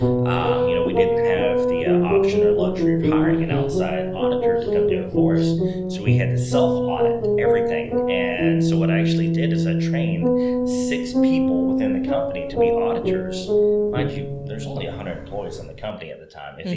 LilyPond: \new Staff \with { instrumentName = "tuba" } { \time 4/4 \tempo 4 = 129 b,4 b4 ais4 b4 | f8 g8 gis8 fis8 e8 dis8 e8 cis8 | fis4 b8 ais8 gis8 fis8 e4 | fis4 b,4 b4 ais8 gis8 |
ais4 b4 e2~ | e2 b2 | c'2 cis'4 ais4 | fis4 gis4 cis2 | }